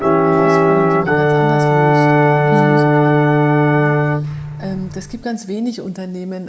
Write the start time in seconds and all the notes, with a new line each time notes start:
0.00 E3 C#4 G4 E5
1.04 D3 D4 A4 F#5